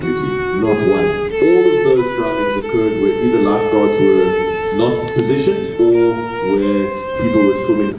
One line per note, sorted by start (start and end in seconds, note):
0.01 0.64 F#4
0.64 1.30 G#4
1.30 1.96 A4
1.96 2.61 B4
2.61 5.91 A4
5.93 6.59 A#4
6.60 7.92 C5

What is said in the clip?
duty. Not one. All of those drownings occurred where either lifeguards were not positioned or where people were swimming